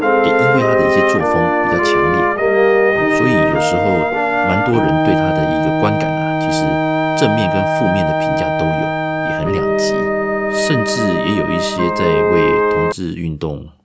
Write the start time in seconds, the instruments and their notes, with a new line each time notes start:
0.00 tuba G#3, trombone C4, horn A4, trumpet F5
0.59 horn G4, trumpet D#5
1.19 tuba A#3, trombone D4, horn F4, trumpet D5
1.77 tuba G#3, trombone F4
2.36 tuba G3, trombone A#3, horn G4, trumpet D#5
2.94 tuba D#3, trombone D#4
3.53 tuba A#3, horn A#4, trumpet F5
4.13 trombone D4
4.72 tuba D#3, trombone D#4, trumpet G5
9.43 tuba G3, trumpet D#5
11.77 tuba G#3, horn G#4, trumpet C5